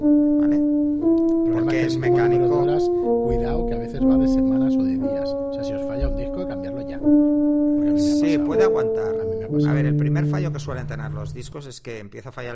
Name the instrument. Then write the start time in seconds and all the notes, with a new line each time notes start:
tuba
0.00 D4
1.01 E4
2.04 F4
3.02 A#3
3.99 C4
5.01 C#4
7.02 D4
8.51 A3
9.49 D3